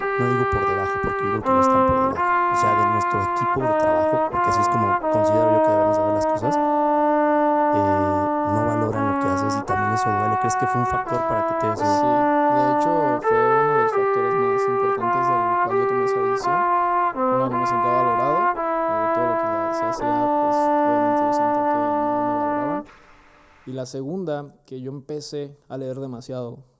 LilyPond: \new Staff \with { instrumentName = "trombone" } { \time 4/4 \tempo 4 = 84 g'2 c'4 f'4~ | f'4 dis'4 f'4 dis'4~ | dis'4 d'2.~ | d'8 cis'4 fis'2 e'8~ |
e'8 d'2 a'4 g'8~ | g'4 f'4 g'4 f'4 | c'8 f'4. e'2 | d'1 | }